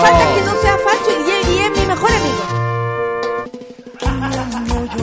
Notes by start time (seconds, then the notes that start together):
0.00 F3 C4 A4 F5
0.24 G3 A#4
0.48 A3 F4 C5
0.96 A#3 A#4 D5
1.47 D#3 G4 C5
1.96 F3 F4 A4
2.47 A#2 A#4 D5
2.95 A#3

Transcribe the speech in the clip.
falta es que no sea facho y, es- y es mi mejor amigo.